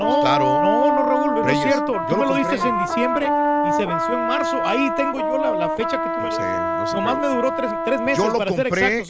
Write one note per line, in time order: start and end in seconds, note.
0.00 1.92 D4
1.92 2.57 E4
2.59 2.89 F4
2.89 3.21 E4
3.21 3.86 D4
3.87 5.16 E4
5.16 5.79 D#4
5.79 8.37 E4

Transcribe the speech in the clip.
No, Pues claro. no, no, Raúl, no Reyes, es cierto. yo Tú me lo lo en diciembre y se venció en marzo. Ahí tengo yo la, la fecha que tú me lo sé, dices. no sé, Nomás pero- me duró tres, tres meses Yo lo para ser compré exacto.